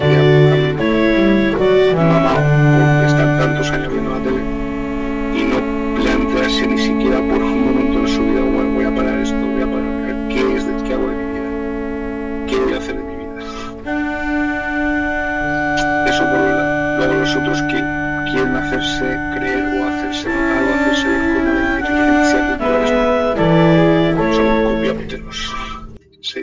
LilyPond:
<<
  \new Staff \with { instrumentName = "clarinet" } { \time 4/4 \tempo 4 = 77 d''4 cis''4 d''8 e''8 fis''4~ | fis''4 e''2.~ | e''1~ | e''1~ |
e''4.~ e''16 fis''2~ fis''16~ | fis''1~ | fis''2 a''4. g''8 | fis''4 e''4 d''4 cis''4 | }
  \new Staff \with { instrumentName = "horn" } { \time 4/4 a'1~ | a'1~ | a'1~ | a'1~ |
a'1~ | a'1~ | a'1~ | a'4 b'4 a'8 gis'8 a'4 | }
  \new Staff \with { instrumentName = "viola" } { \time 4/4 fis'4 e'4 fis'8 cis'8 d'4~ | d'4 cis'2.~ | cis'1~ | cis'1~ |
cis'4.~ cis'16 d'2~ d'16~ | d'1~ | d'2 e'8 d'8 e'4 | d'4 b4 e'2 | }
  \new Staff \with { instrumentName = "double bass" } { \time 4/4 d4 a8 g8 fis8 e8 d4~ | d4 a2.~ | a1~ | a1~ |
a4.~ a16 d'2 d16~ | d1~ | d4 d'4 cis'2 | d'4 gis4 e4 a4 | }
>>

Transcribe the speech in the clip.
que han mamado por estar tantos años viendo la tele y no plantearse ni siquiera por un momento en su vida, bueno, voy a parar esto, voy a pararme a ver qué es, de, qué hago de mi vida, qué voy a hacer de mi vida. Eso por un lado. Luego los otros que quieren hacerse creer o hacerse notar o hacerse ver como la inteligencia cultural española. Son copiópteros. Se